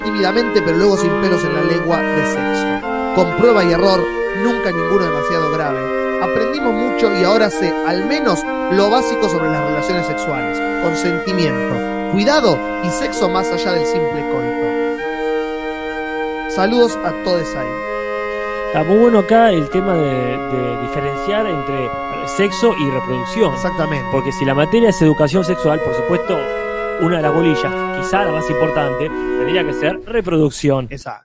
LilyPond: <<
  \new Staff \with { instrumentName = "trumpet" } { \time 4/4 \tempo 4 = 64 c''4 d''4 dis''8 g''8 f''4 | d''2 dis''4 f''4 | g''2 f''2 | dis''8 f''2.~ f''8 |
g''2 dis''2~ | dis''4 f''2. | ais''2. dis''4 | e''4 fis''4 dis''4 b'4 | }
  \new Staff \with { instrumentName = "viola" } { \time 4/4 gis'2 ais'4 c''4 | ais'4 d''4 c''4 ais'4~ | ais'4 c''2 ais'4~ | ais'4 c''4 ais'2~ |
ais'2 c''2~ | c''4 cis''2.~ | cis''2~ cis''8. ais'16 b'4~ | b'4 cis''4 b'4 fis'4 | }
  \new Staff \with { instrumentName = "clarinet" } { \time 4/4 dis'4 f'4 dis'8 d'8 c'8 f'8~ | f'8 g'8 gis'4 g'4 f'4 | dis'2. d'4 | dis'2. d'4 |
dis'2. gis'4~ | gis'1 | fis'1 | gis'4 fis'2 dis'4 | }
  \new Staff \with { instrumentName = "bassoon" } { \time 4/4 gis4 g8 f8 g4 a4 | ais4 b4 c'4 d'4 | dis'8 d'8 c'8 ais8 gis2 | g4 gis4 ais2 |
dis2 gis2~ | gis4 cis'2 cis4 | fis2. b8 ais8 | gis4 ais8 fis8 b4 b,4 | }
>>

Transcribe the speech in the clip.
tímidamente, pero luego sin pelos en la lengua de sexo. Con prueba y error, nunca ninguno demasiado grave. Aprendimos mucho y ahora sé al menos lo básico sobre las relaciones sexuales. Consentimiento, cuidado y sexo más allá del simple coito. Saludos a todos ahí. Está muy bueno acá el tema de, de diferenciar entre sexo y reproducción. Exactamente. Porque si la materia es educación sexual, por supuesto, una de las bolillas, quizá la más importante, tendría que ser reproducción. Exacto.